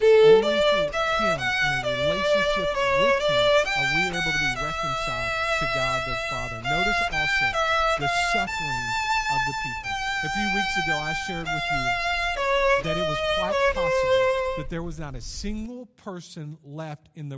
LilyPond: \new Staff \with { instrumentName = "violin" } { \time 4/4 \tempo 4 = 131 a'4 d''4 e''4 fis''4 | d''2 cis''4 d''4 | g''4 fis''4 e''2~ | e''2~ e''8 f''4 g''8~ |
g''8 e''4 f''4 a''4.~ | a''4. g''2~ g''8~ | g''4 f''2 cis''4 | dis''4. cis''8 c''2 | }